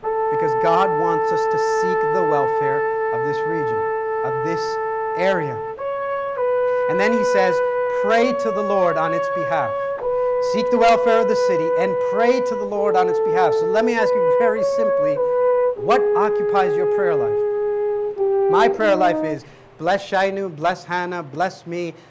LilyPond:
\new Staff \with { instrumentName = "horn" } { \time 4/4 \tempo 4 = 99 a'1~ | a'1~ | a'4. cis''4 b'4.~ | b'4. cis''2~ cis''8~ |
cis''8 b'2.~ b'8~ | b'4 a'2 b'4 | cis''4 b'4 gis'2~ | gis'2 g'4 dis'4 | }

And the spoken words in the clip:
because God wants us to seek the welfare of this region, of this area. And then he says, Pray to the Lord on its behalf. Seek the welfare of the city and pray to the Lord on its behalf. So let me ask you very simply what occupies your prayer life? My prayer life is bless Shainu, bless Hannah, bless me,